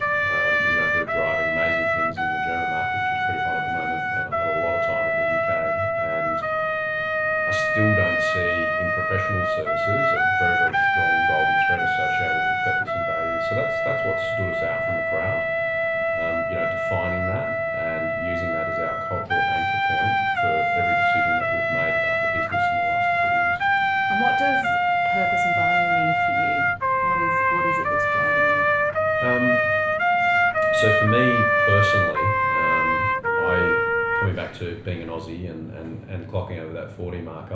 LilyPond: \new Staff \with { instrumentName = "trumpet" } { \time 4/4 \tempo 4 = 56 d''4 e''4 fis''2 | e''2 dis''2~ | dis''4 e''8 fis''8 g''4 fis''4 | e''1~ |
e''2 g''4 f''4 | e''4 f''4 g''4 f''4~ | f''4 c''4 d''4 dis''4 | f''8 dis''8 d''4 c''4 ais'4 | }